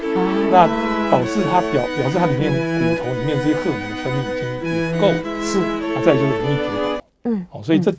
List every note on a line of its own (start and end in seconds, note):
0.00 0.61 A3
0.00 0.62 C#4
0.00 0.62 E4
0.00 0.59 A4
0.61 1.20 G#3
0.61 1.82 E4
0.61 1.21 B4
0.61 1.21 E5
1.21 1.80 A3
1.21 1.81 C#5
1.21 2.40 F#5
1.80 2.38 B3
1.80 2.39 D#4
1.80 5.80 B4
2.38 2.51 F#3
2.38 2.98 E4
2.38 3.02 G#5
2.51 2.96 E3
2.98 4.62 B3
2.98 4.60 D#4
2.98 4.64 F#5
4.60 5.22 E3
4.60 4.90 E4
4.60 4.93 G#5
4.93 5.22 D#4
4.93 5.22 F#5
5.22 5.82 G#3
5.22 6.39 E4
5.22 5.80 E5
5.80 6.41 A3
5.80 6.69 A4
5.80 6.40 C#5
6.39 7.00 B3
6.39 6.98 D4
6.39 7.00 D5
6.73 7.00 G#4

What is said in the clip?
啊，那导致它表表示它里面骨头里面这些荷尔蒙的分泌已经也不够了，是，那再来就是容易跌倒，嗯，哦，所以这嗯。